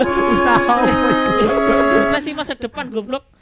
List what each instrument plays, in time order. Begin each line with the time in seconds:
0.00 bassoon C#3, clarinet F4, oboe C#5, flute G#5
0.72 bassoon C4, clarinet D#4, oboe D#5
1.27 clarinet G#4
1.44 bassoon C#4, oboe C#5, flute E5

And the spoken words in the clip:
usaha apa itu? investasi masa depan goblok